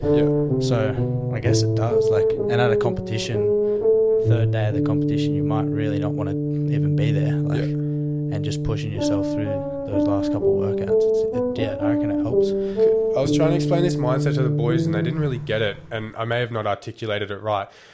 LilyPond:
\new Staff \with { instrumentName = "tuba" } { \time 4/4 \tempo 4 = 127 d4 c4 b,4 a,4 | a4 gis4 fis4 gis4 | a4 a,4 d2~ | d1~ |
d2. d'4 | cis'4 d'4 g4 a4 | b8 cis'8 d'4 g4 a4 | d2. e4 | }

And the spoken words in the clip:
Yeah. So I guess it does. Like, and at a competition, third day of the competition, you might really not want to even be there. Like, Yeah. and just pushing yourself through those last couple of workouts. It's, it, yeah, I reckon it helps. I was trying to explain this mindset to the boys and they didn't really get it. And I may have not articulated it right.